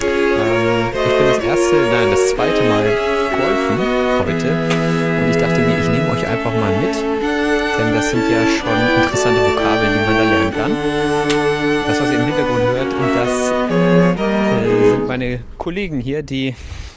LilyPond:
<<
  \new Staff \with { instrumentName = "violin" } { \time 4/4 \tempo 4 = 127 cis''2 dis''4 cis''4~ | cis''4 dis''4 e''2 | dis''4 e''2.~ | e''2.~ e''16 fis''8.~ |
fis''8. g''8 a''4 g''4 a''8.~ | a''16 g''2 fis''4.~ fis''16~ | fis''2.~ fis''8 e''8 | dis''4 cis''4 dis''4 gis'4 | }
  \new Staff \with { instrumentName = "violin" } { \time 4/4 gis'4 ais'4 c''4 ais'4~ | ais'4 gis'2 fis'4~ | fis'4 gis'2.~ | gis'4~ gis'16 a'2~ a'8.~ |
a'2~ a'16 d''4.~ d''16~ | d''4~ d''16 cis''4 a'4.~ a'16~ | a'2 b'4 fis'4~ | fis'4 gis'4 ais'4 dis'4 | }
  \new Staff \with { instrumentName = "viola" } { \time 4/4 f'2 fis'4 f'4 | fis'4 dis'4 cis'2 | b1~ | b4~ b16 cis'2 d'8.~ |
d'4~ d'16 e'4 d'8 e'8 fis'8.~ | fis'16 e'8 d'8 e'4 d'4.~ d'16~ | d'2. cis'4 | b2 ais4 b4 | }
  \new Staff \with { instrumentName = "cello" } { \time 4/4 cis'4 ais4 a4 ais4~ | ais4 c'4 cis'4 ais4 | b4 e2.~ | e4~ e16 a2 d'8.~ |
d'4~ d'16 cis'4 b4 a8.~ | a2~ a16 d4.~ d16~ | d4 d'4 b4 ais4 | b4 f4 g4 gis4 | }
>>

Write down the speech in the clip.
Ähm, ich bin das erste, nein, das zweite Mal golfen heute und ich dachte mir, ich nehme euch einfach mal mit, denn das sind ja schon interessante Vokabeln, die man da lernen kann. Das, was ihr im Hintergrund hört, das äh, sind meine Kollegen hier, die